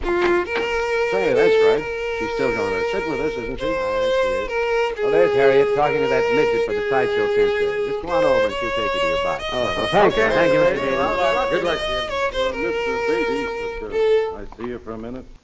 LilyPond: \new Staff \with { instrumentName = "violin" } { \time 4/4 \tempo 4 = 134 f'4 ais'2 a'4 | ais'1 | c''2 ais'4 gis'4~ | gis'4 ais'2 gis'4~ |
gis'2 c''4 cis''4~ | cis''4 dis''4. cis''8 c''4 | cis''2 dis''4 cis''8 c''8 | ais'2. a'4 | }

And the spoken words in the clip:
Say, that's right. She's still going to sit with us, isn't she? I think she is. Oh, there's Harriet talking to that midget by the sideshow tent there. Just go on over and she'll take you to your box. Oh, well, thank Okay, you. Thank you, Mr. Mr. Beatty. Beatty. Well, good luck Good to luck to you. Uh, Mr. Beatty, could uh, I see you for a minute?